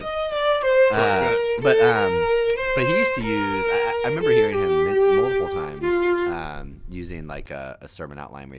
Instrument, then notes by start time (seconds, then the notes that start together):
violin
0.00 D#5
0.32 D5
0.62 C5
0.94 A#4
1.61 A4
1.94 A#4
2.56 C5
3.22 A#4
4.21 A4
4.52 G4
5.80 F4